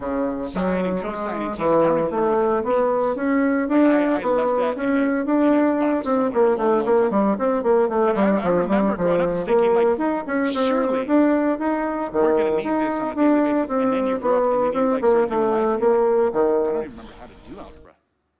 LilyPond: \new Staff \with { instrumentName = "bassoon" } { \time 4/4 \tempo 4 = 114 cis4 fis4 gis4 e4 | a4 b4 cis'4 d'4 | b4 cis'4 d'4. c'8 | ais8 a8 ais8 g8 c'8 ais8 a8 g8 |
f8 g8 f4 ais4 dis'8 cis'8 | c'4 d'4 dis'4 dis4 | dis'4 d'4 c'4 b4 | c'8 ais8 a4 ais4 dis4 | }